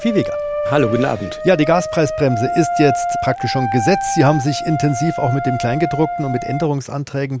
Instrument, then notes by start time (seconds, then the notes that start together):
flute
0.00 D5
1.13 D#5
2.23 F5
3.33 G5
4.44 F5